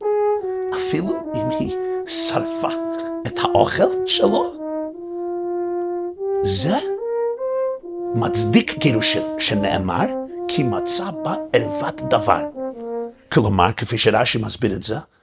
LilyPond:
\new Staff \with { instrumentName = "horn" } { \time 4/4 \tempo 4 = 146 gis'4 fis'4. e'8 dis'4 | fis'4 e'2. | f'4 fis'4 f'4 dis'4 | f'2. g'4 |
c'8 g'8 ais'4 c''4 f'4~ | f'4 dis'2 d'4 | c'4 f'2 dis'4 | d'4 dis'4 d'8 c'8 ais4 | }